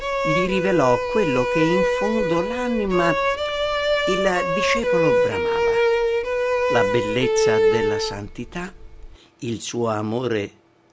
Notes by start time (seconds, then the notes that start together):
0.00 C#5
0.48 B4
2.90 C#5
3.37 D5
4.33 C#5
4.82 B4
5.30 A#4
6.23 B4
7.20 A4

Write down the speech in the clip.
gli rivelò quello che in fondo l'anima il discepolo bramava, la bellezza della santità, il suo amore